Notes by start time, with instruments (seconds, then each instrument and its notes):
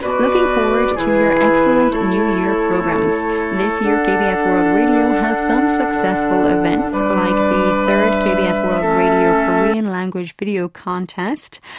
0.00 bassoon B2, clarinet F#4, oboe B4, flute D5
0.95 bassoon E3, clarinet E4, oboe G#4, flute B4
1.89 bassoon A3, oboe A4, flute C#5
3.82 bassoon D4, clarinet D4, flute F#5
5.93 bassoon D3
6.91 bassoon G3, oboe B4, flute D5
7.86 flute E5
8.80 bassoon A3, clarinet C#4, oboe A4